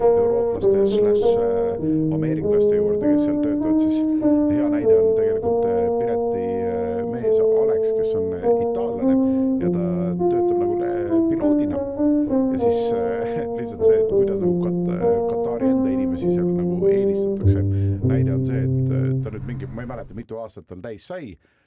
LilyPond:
\new Staff \with { instrumentName = "tuba" } { \time 4/4 \tempo 4 = 100 ais4 g8 gis8 ais4 dis4 | gis4 d'4 dis'4 d'4 | a4 ais2. | a2 ais4 c'4 |
f4 f'4. e'8 d'8 cis'8 | d'8 c'8 ais2 a8 g8 | f4 ais4 c'4 f4 | g4 g,4 c2 | }